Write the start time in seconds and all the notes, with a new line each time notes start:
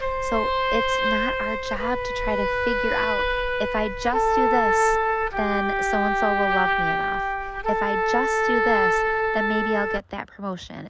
0.00 C5
1.79 B4
4.12 A4
5.32 G4
7.64 A4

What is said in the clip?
So, it's not our job to try to figure out if I just do this, then so and so will love me enough. If I just do this, then maybe I'll get that promotion.